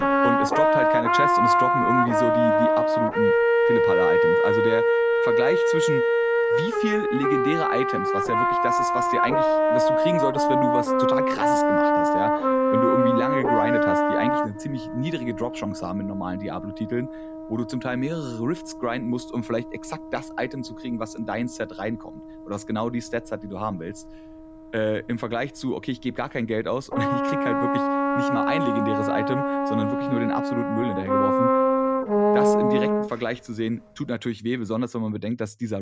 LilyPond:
\new Staff \with { instrumentName = "trombone" } { \time 4/4 \tempo 4 = 58 cis'8 dis'8 f'4 dis'4 ais'4~ | ais'2~ ais'8 gis'8 g'4 | f'4 dis'4 d'8 c'8 d'4 | c'4 d'4 dis'2~ |
dis'1~ | dis'1~ | dis'2 cis'2~ | cis'2 c'4 gis4 | }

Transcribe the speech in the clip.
und es droppt halt keine Chests und es droppen irgendwie so die, die absoluten Pillepalle-Items. Also der Vergleich zwischen wie viel legendäre Items, was ja wirklich das ist, was dir eigentlich, was du kriegen solltest, wenn du was total krasses gemacht hast, ja, wenn du irgendwie lange gegrindet hast, die eigentlich eine ziemlich niedrige Drop-Chance haben in normalen Diablo-Titeln, wo du zum Teil mehrere Rifts grinden musst, um vielleicht exakt das Item zu kriegen, was in dein Set reinkommt oder was genau die Stats hat, die du haben willst. Äh, Im Vergleich zu, okay, ich gebe gar kein Geld aus und ich krieg halt wirklich nicht mal ein legendäres Item, sondern wirklich nur den absoluten Müll hinterhergeworfen. Das im direkten Vergleich zu sehen, tut natürlich weh, besonders wenn man bedenkt, dass dieser